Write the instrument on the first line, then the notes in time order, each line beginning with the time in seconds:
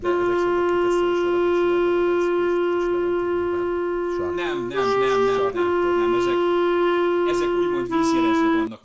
clarinet
0.02 F4
4.73 G4
5.53 F4
7.88 E4